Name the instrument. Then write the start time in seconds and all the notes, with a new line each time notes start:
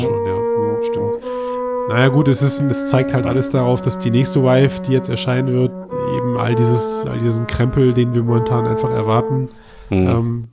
bassoon
0.00 A#3
1.20 B3
2.34 C#4
3.51 F#3
5.88 B3
6.47 A3
7.06 G#3
8.25 A3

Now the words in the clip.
Ja. schon, ja. Ja, Stimmt. Naja, gut, es ist, es zeigt halt alles darauf, dass die nächste Vive, die jetzt erscheinen wird, eben all dieses, all diesen Krempel, den wir momentan einfach erwarten. Mhm. Ähm,